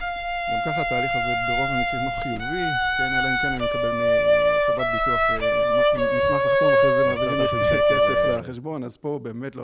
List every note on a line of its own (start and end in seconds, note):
0.00 2.38 F5
2.38 3.58 F#5
3.59 4.78 D5
4.78 5.38 E5
5.40 5.97 D5
5.97 7.16 C#5
7.16 8.36 D5